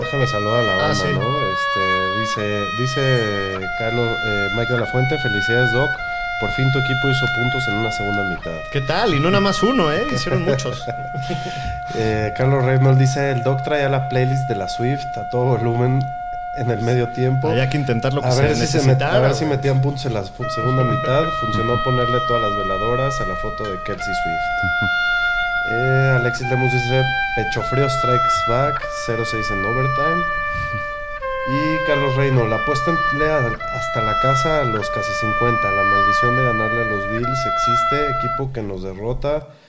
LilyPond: \new Staff \with { instrumentName = "oboe" } { \time 4/4 \tempo 4 = 50 dis''4 cis''4 dis''4 f''4 | fis''4 f''2 dis''4~ | dis''4 f''2.~ | f''1~ |
f''4 dis''2. | f''2 g''4 e''4 | d''2 c''4 d''4 | e''4 d''2 e''4 | }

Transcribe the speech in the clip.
Déjame saludar a la Ah, banda, sí. ¿no? Este, dice, dice Carlos, eh, Mike de la Fuente, felicidades, Doc. Por fin tu equipo hizo puntos en una segunda mitad. ¿Qué tal? Y no nada más uno, ¿eh? Hicieron muchos. Eh, Carlos Reynolds dice, el Doc traía la playlist de la Swift a todo volumen en el medio tiempo. Había que intentar lo que a se ver, si, se met- necesitara, a ver si metían puntos en la segunda mitad. Funcionó ponerle todas las veladoras a la foto de Kelsey Swift. Eh, Alexis Lemus dice, pecho frío strikes back, 0-6 en overtime. Y Carlos Reino, la apuesta hasta la casa a los casi 50. La maldición de ganarle a los Bills existe. Equipo que nos derrota